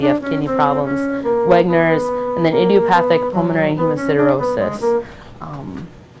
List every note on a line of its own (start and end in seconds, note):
0.00 0.20 D4
0.20 0.41 C#4
0.46 0.83 C4
0.83 1.23 C#4
1.23 1.64 A#3
1.67 2.50 B3
2.50 2.91 A#3
2.92 3.32 B3
3.32 3.73 F#3
3.77 3.95 B3
3.95 4.16 C#4
4.16 4.36 D4
4.39 4.58 B3
4.58 4.79 G#3
4.80 5.01 A#3